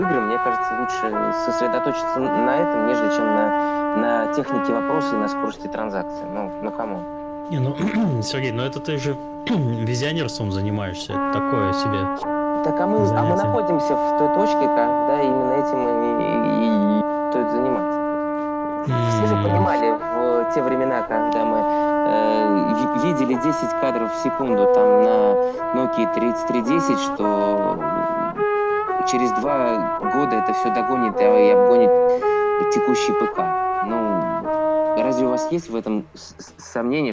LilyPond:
\new Staff \with { instrumentName = "trombone" } { \time 4/4 \tempo 4 = 54 fis'4 e'4 d'2 | cis'4 d'2.~ | d'2 cis'4 d'4~ | d'1~ |
d'4 e'8 d'8 e'4 d'4~ | d'4 e'4 b4 e'4 | cis'8 dis'8 e'8 gis'8 fis'8 e'8 fis'4 | b4 gis'4 fis'8 e'8 dis'4 | }